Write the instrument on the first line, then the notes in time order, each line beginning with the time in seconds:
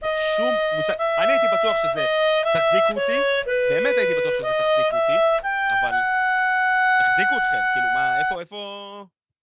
clarinet
0.01 D#5
0.97 E5
1.95 D#5
2.44 E5
2.95 C#5
3.46 B4
4.42 D#5
4.91 E5
5.42 G5
5.90 F#5